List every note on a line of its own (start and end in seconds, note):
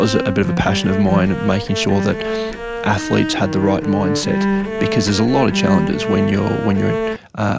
0.00 0.41 C4
0.42 0.63 F3
0.65 0.84 G3
0.84 1.05 A3
1.08 1.25 F3
1.25 1.67 A#3
1.67 1.88 A3
1.91 2.11 G3
2.11 2.54 A3
2.54 2.94 A#3
2.94 3.36 D#4
3.39 3.81 D#3
3.82 4.23 D3
4.23 4.65 G3
4.65 5.07 A3
5.09 5.28 A#3
5.28 5.49 A3
5.51 5.92 G3
5.92 6.34 A3
6.35 6.75 A#3
6.75 7.16 A3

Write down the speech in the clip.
was a bit of a passion of mine, making sure that athletes had the right mindset because there's a lot of challenges when you're when you're uh,